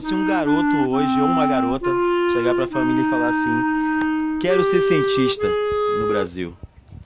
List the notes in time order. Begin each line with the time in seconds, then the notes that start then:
0.00 D#4
0.42 D4
0.88 C4
1.80 F4
2.69 D#4
4.46 G4
5.36 G#4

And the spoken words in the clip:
se um garoto hoje ou uma garota chegar para a família e falar assim, quero ser cientista no Brasil,